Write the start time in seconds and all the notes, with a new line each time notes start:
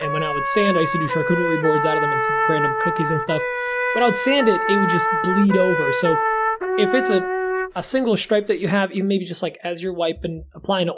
0.00 C#5
1.09 B4
1.62 A4
3.27 B4
4.38 A4
5.49 B4
6.04 A4
6.61 F#4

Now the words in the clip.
And when I would sand, I used to do charcuterie boards out of them and some random cookies and stuff. When I would sand it, it would just bleed over. So if it's a, a single stripe that you have, you maybe just like as you're wiping, applying the